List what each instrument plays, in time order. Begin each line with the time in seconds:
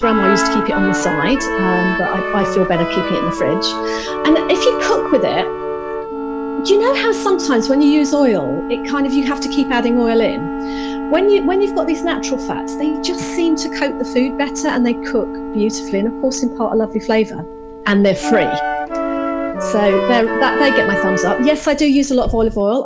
0.00 bassoon A3, clarinet C#4, oboe E4, flute A4
0.66 bassoon D3, clarinet D4, oboe F#4
1.00 oboe G#4, flute B4
1.33 bassoon A3, clarinet E4, oboe A4, flute C#5
1.99 bassoon G#3, clarinet F#4, flute D5
2.39 bassoon F#3
2.69 bassoon G#3, clarinet E4, oboe B4, flute E5
3.03 flute D5
3.36 bassoon A3, oboe A4, flute C#5
4.03 bassoon D3, clarinet F#4, flute D5
6.06 bassoon A3, clarinet C#4, flute E5
18.20 clarinet D4, bassoon D4, flute F#5
18.87 bassoon C#4, clarinet E4, flute E5
19.53 bassoon F#3, clarinet F#4, flute D5
19.88 bassoon G3, oboe B4
20.22 bassoon A3, clarinet E4, oboe A4, flute C#5
20.89 bassoon D3, clarinet F#4, flute D5